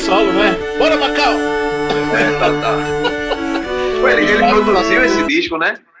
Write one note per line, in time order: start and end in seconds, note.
0.00 0.56 C#4
0.00 0.56 E4
0.00 3.62 A4
0.00 0.59 E5
0.59 1.70 D4
0.59 3.37 D4
0.59 4.21 F#5
1.71 3.08 D3
3.08 3.35 D4
3.35 3.63 C#4
3.35 3.65 E4
3.63 3.90 B3
3.63 4.19 F#4
3.63 4.46 D5
3.90 4.18 A3
4.18 4.74 G#3
4.18 4.74 B3
4.18 5.28 E5
4.50 4.75 B4
4.74 5.02 A3
4.74 5.28 E4
4.74 5.02 C#5
5.03 5.28 G#3
5.03 5.28 B4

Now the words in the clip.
solo, né? Bora, Macau! É, tá, tá. Pô, ele, ele produziu esse disco, né?